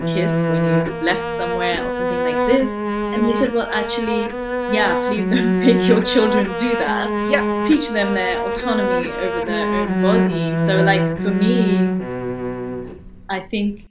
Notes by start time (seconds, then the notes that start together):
0.00 E3
0.88 A#3
1.77 B3
2.60 G#3
3.47 A#3
4.30 B3
5.16 F#3
6.02 B3
6.45 A#3
6.86 G#3
7.74 A#3
8.60 B3
9.06 A#3
9.47 G#3
9.88 F#3
10.30 E3
11.17 F#3
12.00 B2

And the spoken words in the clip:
kiss when you left somewhere or something like this. And they said, well, actually, yeah, please don't make your children do that. Yeah. Teach them their autonomy over their own body. So, like, for me, I think